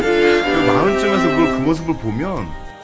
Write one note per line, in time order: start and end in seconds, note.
0.00 0.44 D4
0.00 0.44 F4
0.00 0.43 A4
0.00 0.84 F5
0.44 0.84 B3
0.44 0.86 D4
0.44 1.70 G4
0.84 1.68 C4
0.84 1.70 C4
0.84 1.69 E5